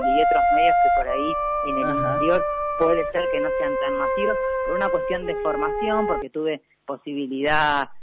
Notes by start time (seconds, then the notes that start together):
0.00 F5
1.05 D5
3.14 C5
5.21 G#4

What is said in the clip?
leí otros medios que por ahí en el interior puede ser que no sean tan masivos, por una cuestión de formación, porque tuve posibilidad